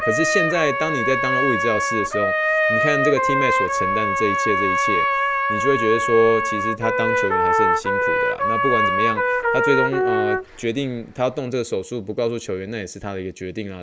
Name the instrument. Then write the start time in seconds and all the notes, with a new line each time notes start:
trumpet
0.00 D#5
0.54 C#5
2.11 D#5
3.15 C5
3.67 C#5
6.81 B4
7.29 A4
7.84 B4
8.38 C#5
9.16 B4
9.43 A#4
9.92 F#4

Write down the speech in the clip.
可是现在当你在当了物理治疗师的时候，你看这个 T-Mac 所承担的这一切，这一切。你就会觉得说，其实他当球员还是很辛苦的啦。那不管怎么样，他最终呃决定他要动这个手术，不告诉球员，那也是他的一个决定啊。